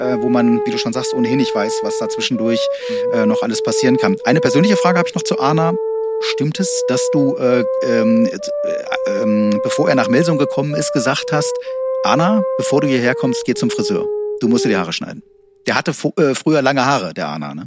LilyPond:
\new Staff \with { instrumentName = "horn" } { \time 4/4 \tempo 4 = 129 gis'2 a'2~ | a'4 cis''4 b'4. a'8~ | a'4 b'2 a'4~ | a'2 b'2 |
c''2 d''4 c''4~ | c''2. d''4 | b'4 c''2. | ais'4 gis'2 g'4 | }